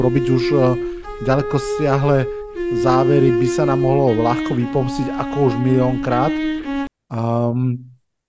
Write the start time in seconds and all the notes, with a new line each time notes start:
0.00 F4
1.03 G#4
2.55 F4
4.06 D#4
4.61 C#4
6.09 D#4
6.64 C#4